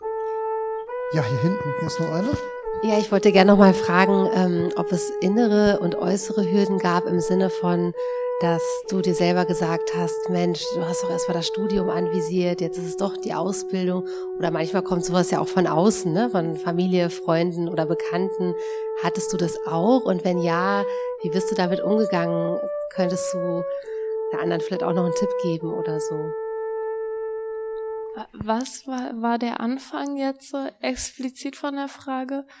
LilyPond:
\new Staff \with { instrumentName = "horn" } { \time 4/4 \tempo 4 = 68 a'4 b'2 a'8 gis'8 | a'4 gis'2 a'4~ | a'4 b'4 a'2 | b'4 a'4 fis'2~ |
fis'1 | a'2. b'4 | a'8 d''4. cis''4 a'4 | b'4 a'2. | }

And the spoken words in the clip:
Ja, hier hinten, hier ist noch eine. Ja, ich wollte gerne noch mal fragen, ähm, ob es innere und äußere Hürden gab im Sinne von, dass du dir selber gesagt hast, Mensch, du hast doch erst mal das Studium anvisiert, jetzt ist es doch die Ausbildung. Oder manchmal kommt sowas ja auch von außen, ne? von Familie, Freunden oder Bekannten. Hattest du das auch? Und wenn ja, wie bist du damit umgegangen? Könntest du der anderen vielleicht auch noch einen Tipp geben oder so? Was war, war der Anfang jetzt so explizit von der Frage?